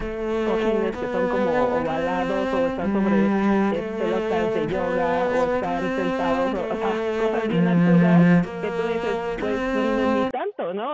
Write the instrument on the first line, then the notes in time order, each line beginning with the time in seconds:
cello
0.00 A3
0.94 B3
1.86 C4
2.82 G3
3.74 A3
4.71 B3
5.64 C4
6.55 A3
7.52 F3
8.44 A#3
9.40 C4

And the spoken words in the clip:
cojines que son como ovalados o están sobre eh, pelotas de yoga o están sentados, o, o sea, cosas bien absurdas que tú dices, pues no, ni tanto, ¿no?